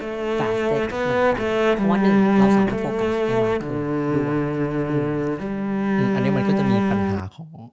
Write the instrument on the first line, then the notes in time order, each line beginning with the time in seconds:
cello
0.00 A3
0.90 B3
1.38 A3
1.77 G3
2.70 A3
3.60 D3
5.39 G3